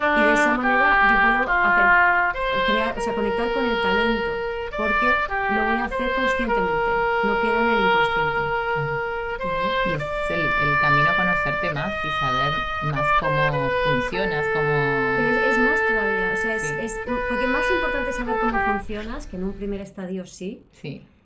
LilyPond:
\new Staff \with { instrumentName = "oboe" } { \time 4/4 \tempo 4 = 102 d'4 g'4. f'4. | c''4 ais'2. | d''4 g'4 c''4 ais'4~ | ais'1 |
c''4 d''2. | dis''2 d''8 c''8 b'4 | a'1~ | a'4 b'2 a'8 g'8 | }